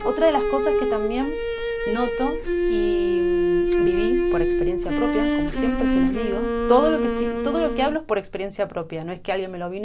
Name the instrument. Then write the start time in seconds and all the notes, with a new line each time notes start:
viola
0.00 G#4
1.21 A#4
2.45 F4
4.88 D4
5.54 C4
6.14 A#3